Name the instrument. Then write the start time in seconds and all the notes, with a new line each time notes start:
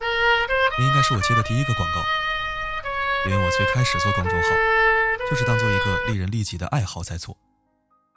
oboe
0.00 A#4
0.48 C5
0.70 D#5
1.20 D5
1.43 D#5
2.83 C#5
3.29 C5
3.76 C#5
4.23 A4
5.19 B4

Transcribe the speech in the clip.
那应该是我接的第一个广告，因为我最开始做公众号，就是当做一个利人利己的爱好在做。